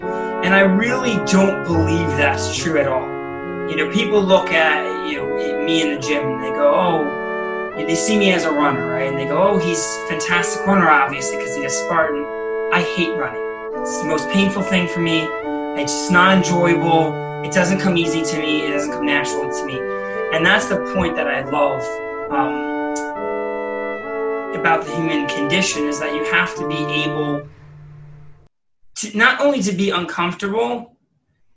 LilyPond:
<<
  \new Staff \with { instrumentName = "trumpet" } { \time 4/4 \tempo 4 = 70 fis'4 f'4 fis'4 gis'4~ | gis'4 a'4 b'4 cis''4 | d''4 e''2 cis''4 | d''4 e''4 cis''2 |
d''4 e''4 fis''2~ | fis''4 e''4 d''2~ | d''4 e''4 fis''4 e''4~ | e''4 d''4 cis''4 d''4 | }
  \new Staff \with { instrumentName = "horn" } { \time 4/4 cis'2~ cis'8 dis'8 f'4 | gis'4 fis'4 e'2 | fis'4 e'4 gis'4 a'4~ | a'4 b'4 a'2~ |
a'8 gis'8 a'2.~ | a'4. g'8 fis'4 b'4~ | b'4 a'2 b'4 | a'8 g'8 f'8 g'8 a'2 | }
  \new Staff \with { instrumentName = "trombone" } { \time 4/4 a4 gis4 a4 cis'4~ | cis'2 b4 a4~ | a4 b4 e'2 | fis'4 e'2. |
d'4 e'4 d'2~ | d'4 cis'4 d'4 g'4~ | g'8 fis'8 e'4 d'2 | cis'4 d'4 e'4 f'4 | }
  \new Staff \with { instrumentName = "tuba" } { \time 4/4 fis4 cis4 fis,4 cis4 | f4 fis4 gis4 a4 | fis4 gis4 e4 a4 | gis8 fis8 gis4 a2 |
b4 cis'4 d'4 d4~ | d4 a4 b8 a8 g8 a8 | b4 cis'4 d'4 gis4 | a4 ais4 a4 d4 | }
>>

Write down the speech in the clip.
And I really don't believe that's true at all. You know, people look at you know me in the gym and they go, oh, they see me as a runner, right? And they go, oh, he's fantastic runner, obviously, because he's a Spartan. I hate running. It's the most painful thing for me. It's just not enjoyable. it doesn't come easy to me. It doesn't come naturally to me, and that's the point that I love um, about the human condition is that you have to be able to not only to be uncomfortable,